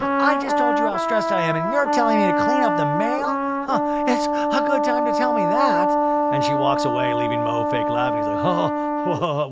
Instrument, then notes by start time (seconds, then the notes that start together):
trombone
0.00 C#4
0.47 D4
0.92 E4
1.83 D4
3.24 C#4
3.68 D4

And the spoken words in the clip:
I just told you how stressed I am. And you're telling me to clean up the mail? Huh, it's a good time to tell me that. And she walks away, leaving Mo fake laughing. He's like, oh, what?